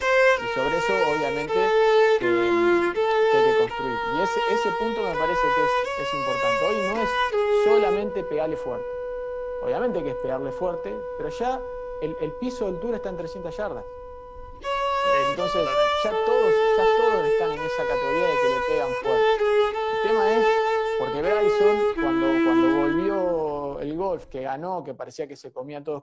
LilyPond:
\new Staff \with { instrumentName = "violin" } { \time 4/4 \tempo 4 = 82 c''8 ais'4. a'4 f'4 | a'4 ais'2 b'4 | cis''4. b'8 gis'4 b'4~ | b'1~ |
b'1 | cis''4 d''4 a'2 | b'2 a'8 gis'8 a'4~ | a'4 gis'4 e'2 | }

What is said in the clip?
Y sobre eso, obviamente, que, hay que construir. Y ese, ese punto me parece que es, es importante. Hoy no es solamente pegarle fuerte. Obviamente que es pegarle fuerte, pero ya el, piso del tour está en 300 yardas. Entonces, ya, todos, ya todos están en esa categoría de que le pegan fuerte. El tema es, porque Bryson, cuando, cuando volvió el golf, que ganó, que parecía que se comía todos